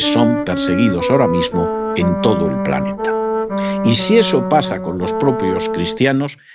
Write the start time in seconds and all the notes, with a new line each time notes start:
0.00 D4
0.46 C#4
0.97 B3
1.51 A3
1.99 G3
2.96 A3
3.48 G3
3.96 F#3
5.00 A3